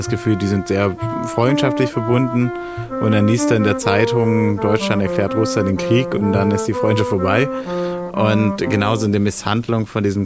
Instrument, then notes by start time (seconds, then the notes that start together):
bassoon
0.00 F4
0.96 E4
1.44 D4
1.92 E4
2.39 F4
2.89 C4
3.36 D4
3.57 C4
3.81 A#3
4.56 A3
4.78 G3
5.03 F3
5.25 C4
5.75 F3
6.20 A3
6.71 B3
7.16 C4
7.64 F3
8.13 G3
8.59 C3